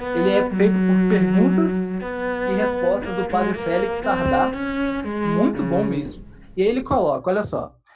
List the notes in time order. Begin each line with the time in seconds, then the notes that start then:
0.00 B3
0.50 F#3
2.00 B3
3.04 A#3
3.30 G#3
3.54 A#3
4.03 C4
4.53 C#4
5.03 G#3
5.53 C#3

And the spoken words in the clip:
Ele é feito por perguntas e respostas do padre Félix Sardá. Muito bom mesmo. E aí ele coloca, olha só,